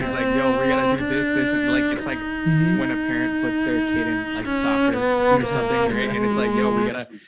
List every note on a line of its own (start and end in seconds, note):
0.00 0.98 C4
0.98 1.97 D4
1.99 4.44 D#4
4.44 4.93 C#4
4.93 5.41 B3
5.41 5.90 A#3
5.92 6.90 G#3